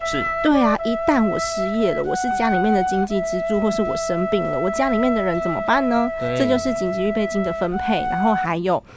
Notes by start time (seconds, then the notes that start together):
0.00 E5
0.51 D5
0.77 E5
2.03 F#5
3.08 E5
7.70 F#5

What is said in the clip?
是对啊，一旦我失业了，我是家里面的经济支柱，或是我生病了，我家里面的人怎么办呢？这就是紧急预备金的分配，然后还有